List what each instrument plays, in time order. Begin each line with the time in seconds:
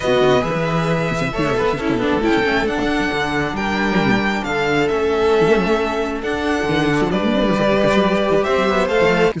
0.00 cello B3, viola F#4, violin B4 D#5
0.40 cello E3, viola G#4, violin E5
1.32 cello A3, viola A4, violin C#5
1.57 cello B3, violin B4
1.76 cello C#4, viola E4, violin A4
1.97 cello B3, viola D4
2.21 cello C#4, viola E4, violin G5
2.42 cello A3, viola C#4
2.66 cello D4, viola D4, violin F#5
3.12 cello D3
3.52 cello G3, violin A#4 G5
4.43 cello D3, violin A4 F5
4.87 cello A3, viola C#4, violin E5
6.22 cello D4, viola D4, violin F#5
6.63 cello D3
7.11 cello G3, violin B4 D5
7.56 viola G4
8.43 cello C4, violin C5 E5
8.69 cello B3
8.87 cello A3, viola A4, violin F5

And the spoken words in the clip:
simplemente que sean cuidadosos con la información que comparten. En fin. Y bueno, eh, sobre el mundo de las aplicaciones, ¿por qué también hay que